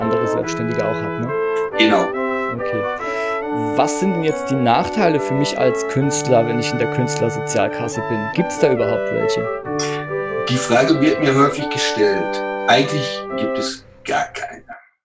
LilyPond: <<
  \new Staff \with { instrumentName = "trumpet" } { \time 4/4 \tempo 4 = 140 a'4 b'2 c''4 | d''4 e''4 d''4 e''4 | fis''1 | e''2 fis''2~ |
fis''2 g''8 a''4 g''8 | fis''8 e''2 d''4.~ | d''4. e''4. fis''4 | g''2 d''4 e''4 | }
  \new Staff \with { instrumentName = "horn" } { \time 4/4 e'8 dis'8 gis'2 a'4 | g'2 b'4 a'4~ | a'2 cis''4 fis'4 | b'4 a'2.~ |
a'2.~ a'8 d''8~ | d''4. cis''4 a'4 b'8 | c''8 d''8 b'8 c''4 b'8 a'4 | b'2. c''4 | }
  \new Staff \with { instrumentName = "trombone" } { \time 4/4 c'4 e'2. | d'4 c'4 g'8 fis'8 e'4 | d'2 cis'4 d'4~ | d'4 cis'4 d'2~ |
d'2~ d'8 e'4 d'8~ | d'8 b'4 a'8 g'8 fis'4 g'8~ | g'2. d'4~ | d'2 g'2 | }
  \new Staff \with { instrumentName = "tuba" } { \time 4/4 a4 e2 a4 | b4 c'4 b4 cis'4 | d'4. cis'8 b8 ais8 b8 a8 | g4 a4 d2~ |
d4. d'4 cis'4 b8 | a8 g4 a4 d4 g8 | a8 b8 g8 c'8 b8 c'8 d'4 | g2. c'4 | }
>>